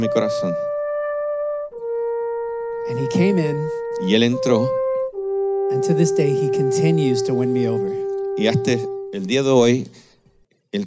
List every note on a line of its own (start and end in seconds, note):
0.00 1.71 D5
1.72 4.29 A#4
4.31 5.13 C5
5.13 9.41 G4